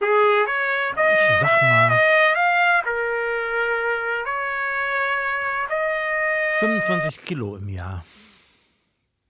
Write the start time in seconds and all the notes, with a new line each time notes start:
0.01 G#4
0.46 C#5
0.96 D#5
1.43 E5
1.89 D#5
2.35 F5
2.85 A#4
4.25 C#5
5.69 D#5